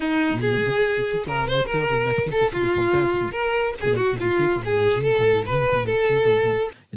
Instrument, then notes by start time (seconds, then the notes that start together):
violin
0.00 D#4
0.40 G#4
1.27 A#4
1.48 C5
1.66 A#4
2.31 A4
2.53 F4
3.32 A#4
3.80 G#4
3.96 F#4
4.20 F4
4.65 G#4
5.03 A4
5.45 B4
5.86 A4